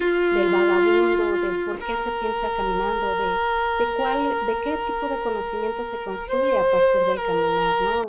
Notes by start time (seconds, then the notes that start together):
0.00 F4
1.80 A#4
6.27 C5
7.16 A#4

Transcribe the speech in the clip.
del vagabundo, del por qué se piensa caminando, de, de, cuál, de qué tipo de conocimiento se construye a partir del caminar, ¿no?